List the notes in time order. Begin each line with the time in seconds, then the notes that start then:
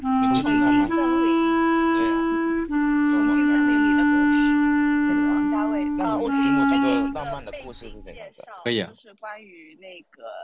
0.00 C4
0.42 D4
0.87 E4
2.68 D4
6.24 C#4